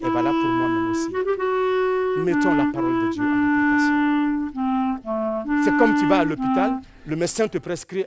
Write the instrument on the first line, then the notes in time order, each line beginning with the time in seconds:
clarinet
0.00 E4
1.11 F#4
1.24 G4
1.37 F#4
2.27 D4
2.72 E4
3.14 D4
4.52 C4
5.03 A3
5.44 D4
6.34 C4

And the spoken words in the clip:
est valable pour moi-même aussi. Mettons la parole de Dieu en application. C'est comme tu vas à l'hôpital, le médecin te prescrit